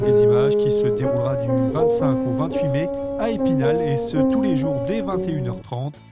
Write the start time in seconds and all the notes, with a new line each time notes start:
0.00 G#3
1.02 C#4
1.47 C4
1.77 A#3
1.98 C4
2.51 C#4
3.38 C4
3.61 A#3
4.15 C4
4.61 C#4
5.11 F#3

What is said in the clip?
des Images qui se déroulera du 25 au 28 mai à Épinal et ce tous les jours dès 21h30.